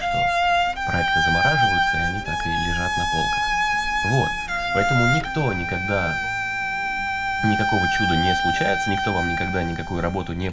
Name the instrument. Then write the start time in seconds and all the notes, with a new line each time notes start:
violin
0.00 F5
0.75 G5
2.25 G#5
4.47 F5
5.23 G5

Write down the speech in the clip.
что проекты замораживаются, и они так и лежат на полках. Вот. Поэтому никто никогда никакого чуда не случается, никто вам никогда никакую работу не